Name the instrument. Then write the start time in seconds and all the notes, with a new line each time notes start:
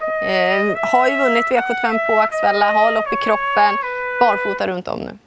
trumpet
0.00 D#5
0.74 E5
1.56 F#5
1.90 E5
2.30 D#5
3.05 C#5
3.82 B4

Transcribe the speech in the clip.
Eh, har ju vunnit V75 på Axvalla, har lopp i kroppen, barfota runt om nu.